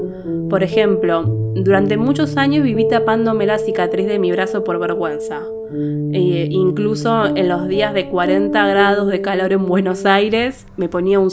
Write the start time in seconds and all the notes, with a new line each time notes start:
0.00 F#3
0.24 E3
0.70 A3
1.22 A2
1.70 D3
2.73 A3
5.70 D3
7.20 D4
7.72 C#4
8.22 D4
8.73 G3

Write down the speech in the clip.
Por ejemplo, durante muchos años viví tapándome la cicatriz de mi brazo por vergüenza. Eh, incluso en los días de 40 grados de calor en Buenos Aires me ponía un